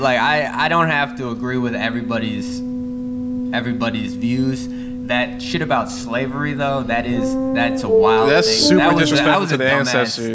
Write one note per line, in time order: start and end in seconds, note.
0.00 7.14 B3
7.14 7.85 C4
7.86 8.58 A3
8.61 9.33 D4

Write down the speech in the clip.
Like, I I don't have to agree with everybody's everybody's views. That shit about slavery, though, that is that's a wild. That's thing. super that was a, disrespectful that was to a the dumbass, ancestors.